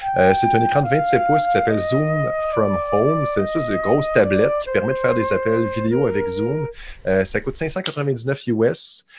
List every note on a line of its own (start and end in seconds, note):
0.00 0.83 G5
0.83 1.67 F5
1.67 2.52 D#5
2.52 3.36 D5
3.36 4.21 D#5
4.22 4.64 D5
4.65 5.90 C5
5.90 6.74 A#4